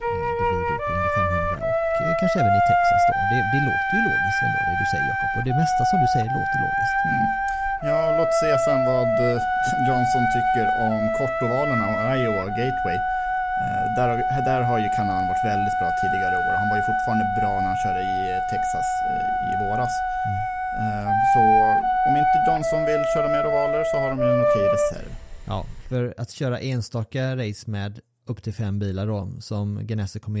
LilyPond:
\new Staff \with { instrumentName = "flute" } { \time 4/4 \tempo 4 = 77 ais'4 d''4 e''4 f''4 | g''2. fis''4 | g''2 e''2 | fis''2 e''2 |
fis''1~ | fis''1~ | fis''2. g''4 | fis''4 e''2 d''4 | }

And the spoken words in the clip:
Eh, det blir då på Indy 500 och eh, kanske även i Texas då. Det, det låter ju logiskt ändå det du säger Jakob, och det mesta som du säger låter logiskt. Ja, låt se sen vad eh, Johnson tycker om kortovalerna och Iowa Gateway. Eh, Där, där har ju Kanan varit väldigt bra tidigare år. Han var ju fortfarande bra när han körde i eh, Texas eh, i våras. Eh, Så om inte Johnson vill köra mer ovaler så har de ju en okej reserv. Ja, för att köra enstaka race med upp till fem bilar då, som Ganassi kommer